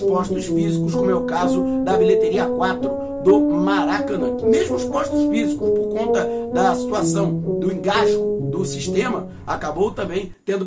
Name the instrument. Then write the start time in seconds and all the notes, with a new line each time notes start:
tuba
0.00 G3
0.28 F#3
0.47 E3
0.92 B3
1.41 C4
1.89 A3
2.33 B3
2.80 C#4
3.26 D4
3.96 C#4
4.18 B3
4.41 A3
4.68 B3
4.90 C#4
5.10 D4
5.60 G#3
6.05 A#3
6.51 B3
6.97 E3
7.45 F#3
7.93 G#3
8.38 C#3
8.85 F#3